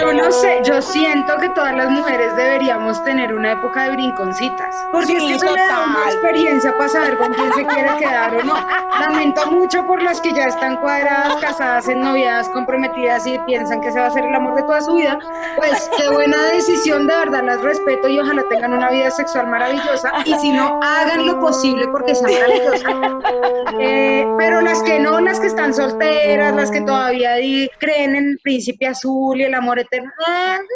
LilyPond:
\new Staff \with { instrumentName = "trombone" } { \time 4/4 \tempo 4 = 71 b4 fis'4 e'2 | fis'2. a'4~ | a'4 d'8 e'8 fis'2 | e'4 d'8 e'8 fis'4 e'4 |
d'2 e'4 a'4 | g'2 e'2 | d'4 c'4 b4 c'8 b8 | a2. gis4 | }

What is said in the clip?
yo no sé, yo siento que todas las mujeres deberíamos tener una época de brinconcitas. Porque Sí, es que eso le da una experiencia para saber con quién se quiere quedar o no. Lamento mucho por las que ya están cuadradas, casadas, ennoviadas, comprometidas y piensan que se va a hacer el amor de toda su vida. Pues qué buena decisión, de verdad las respeto y ojalá tengan una vida sexual maravillosa. Y si no, hagan lo posible porque sea maravillosa. Eh, pero las que no, las que están solteras, las que todavía creen en el príncipe azul y el amor eterno, eh,